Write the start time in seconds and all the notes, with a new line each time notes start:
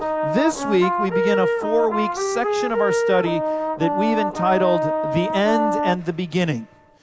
0.00 D#4
0.55 C#4
0.80 F4
1.10 A#4
1.61 D#4
1.90 F4
2.16 G4
2.43 G#4
2.73 A#4
3.24 D#4
3.78 D4
4.34 D#4
5.43 D4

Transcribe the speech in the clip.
This week, we begin a four week section of our study that we've entitled The End and the Beginning.